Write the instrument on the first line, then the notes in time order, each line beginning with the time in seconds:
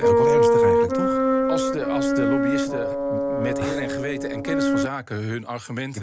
bassoon
0.00 A#3
0.87 C4
1.79 C#4
2.67 C#3
4.43 C#4